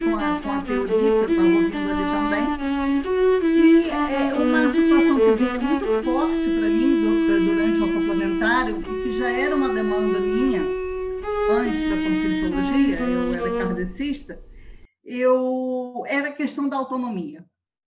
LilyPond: \new Staff \with { instrumentName = "viola" } { \time 4/4 \tempo 4 = 139 e'8 d'8 cis'8 b8 a4 e'4 | d'2 cis'4 fis'4 | e'4 d'8 cis'8 b4 e'4 | a8 b8 cis'8 a8 e'2~ |
e'1~ | e'8 fis'2.~ fis'8~ | fis'2 gis'4 dis'4~ | dis'4 cis'4 b4 ais4 | }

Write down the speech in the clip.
com a, com a teoria que eu estava ouvindo ali também. E é uma situação que vinha muito forte para mim do, eh, durante o acoplamentário e que já era uma demanda minha antes da conscienciologia, eu era kardecista, eu era a questão da autonomia.